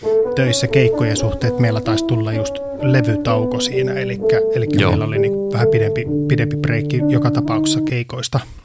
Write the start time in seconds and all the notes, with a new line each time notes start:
0.03 A3
0.24 B3
0.45 C#4
0.69 A3
0.92 D4
1.17 C#4
1.40 B3
1.85 E4
2.32 C#4
2.79 D4
3.26 B3
3.72 G3
4.21 A3
4.64 D3
5.13 G3
5.59 A3
6.05 D3
6.99 D4
7.45 D#4